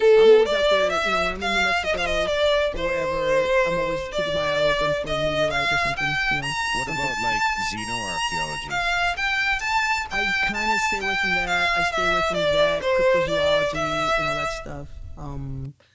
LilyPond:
\new Staff \with { instrumentName = "violin" } { \time 4/4 \tempo 4 = 131 a'4 d''4 e''4 f''4 | dis''16 f''16 dis''8 d''4 c''2~ | c''4 d''2 dis''4 | f''4 g''4 ais''4 a''4~ |
a''4 ais''2 f''4 | g''4 a''4 g''4 a''4 | g''4 f''4 e''4 d''4 | c''4 d''4 e''2 | }